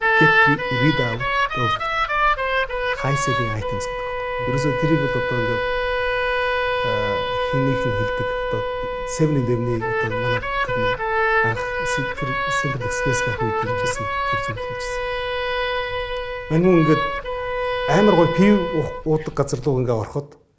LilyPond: \new Staff \with { instrumentName = "oboe" } { \time 4/4 \tempo 4 = 101 a'4 b'4 cis''8 dis''8 e''8 d''8 | c''8 b'8 cis''4 b'2~ | b'1~ | b'1~ |
b'8 a'8 b'8 cis''8 b'8 a'4 b'8~ | b'8 cis''4 b'4 a'8 b'8 cis''8~ | cis''8 b'2.~ b'8 | cis''4 b'2. | }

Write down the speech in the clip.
get rid out of high selling items гэдэг байхгүй. Ерөөсөө тэрийг бол одоо ингээ хинийхэн хилдэг одоо 7-Eleven-ийн одоо манай тэр нэг анх Central Express байх үед иржсэн тэр зөвлөлжсэн. Мань хүн ингээд амар гой пив уудаг газар руу ингээ ороход